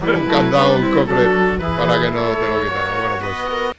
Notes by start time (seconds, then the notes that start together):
0.00 E3 G3 E4 B4
0.26 F#3 A3
0.54 G3 B3 D4
0.80 C4 E4
1.06 F#3 D4 F#4 A4
1.58 E3 E4 G#4 B4
2.13 A3 A4 C#5
2.66 A#3 F#4 C#5
3.21 B3 B4 D#5
3.50 A#4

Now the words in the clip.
un candado, un cofre, para que no te lo quitaran. Bueno, pues